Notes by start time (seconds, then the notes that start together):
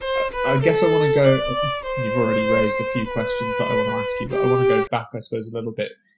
0.00 C5
0.31 B4
0.60 A4
1.23 D5
1.82 C5
3.04 B4
4.31 G4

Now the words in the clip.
I guess I want to go. You've already raised a few questions that I want to ask you, but I want to go back, I suppose, a little bit.